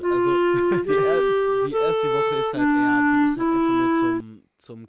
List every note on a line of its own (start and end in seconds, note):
0.00 0.85 F4
0.85 1.69 G4
1.70 2.54 A4
2.54 3.36 D4
3.36 4.20 E4